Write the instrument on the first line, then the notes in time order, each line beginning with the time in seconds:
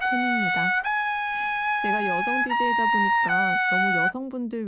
trumpet
0.00 F#5
0.84 G#5
2.48 A#5
3.28 F#5